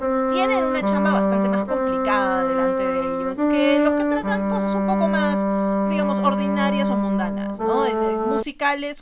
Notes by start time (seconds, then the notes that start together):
0.00 C4
0.81 G3
1.66 C4
3.36 D4
4.22 G3
7.58 A3